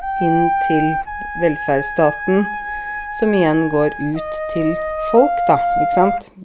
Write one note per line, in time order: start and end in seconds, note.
0.00 1.03 G5
1.05 4.14 G#5
4.14 5.16 D#5
5.16 6.20 F5